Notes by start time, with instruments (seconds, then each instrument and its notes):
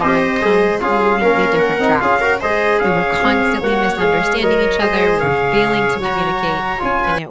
0.00 tuba C4, trombone G4, viola C5, trumpet D#5
0.41 tuba G#3, trombone G#4
0.79 tuba C#4, trombone F4, viola G#4, trumpet F5
1.20 tuba A#3, trombone C#4, viola A#4
1.58 trumpet F#5
1.78 tuba C4, trombone D#4
1.99 tuba C#4, trombone F4, viola G#4, trumpet F5
2.20 trombone F#4, viola A#4
2.40 tuba G#3, trombone G#4, viola C5, trumpet D#5
2.79 tuba C#4, viola C#5, trumpet F5
3.22 tuba C4
3.60 tuba A#3, trombone F#4, trumpet F#5
3.97 tuba G#3, trombone G#4, trumpet F5
4.40 tuba F#3, trombone A#4, trumpet D#5
4.80 tuba G#3, trombone G#4, viola C5
5.19 tuba C#3, viola C#5, trumpet F5
5.98 tuba F#3, trombone F#4, trumpet A#5
6.78 tuba C#4, trombone F4, trumpet G#5
7.03 viola B4